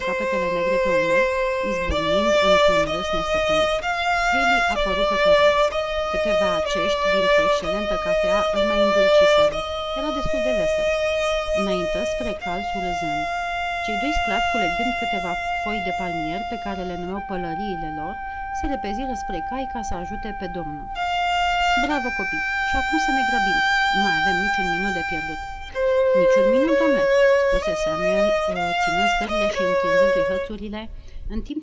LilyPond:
\new Staff \with { instrumentName = "violin" } { \time 4/4 \tempo 4 = 63 c''2 d''4 dis''4 | f''4 d''4 dis''4 d''4 | dis''4 d''4 dis''2~ | dis''4 f''2.~ |
f''2 g''2~ | g''2 f''4 g''4~ | g''2. c''4 | cis''4 dis''4 f''8. dis''16 cis''4 | }